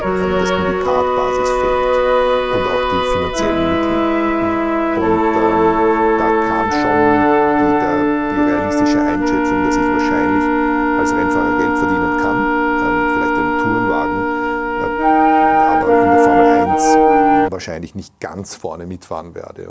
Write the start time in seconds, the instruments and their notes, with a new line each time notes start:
0.00 bassoon F#3, clarinet F#4, oboe A#4, flute C#5
0.82 bassoon B3, oboe B4, flute D#5
3.32 bassoon G#3, clarinet E4, flute E5
4.99 bassoon A3, oboe A4, flute C#5
6.68 bassoon D3, clarinet D4, flute F#5
7.91 flute F5
8.34 bassoon D4
9.15 bassoon A#3, oboe A#4
14.97 bassoon D#4, clarinet D#4, flute G5
15.84 bassoon A#3, clarinet D4, flute F5
16.65 bassoon D#3, clarinet D#4, flute G5
17.06 clarinet D4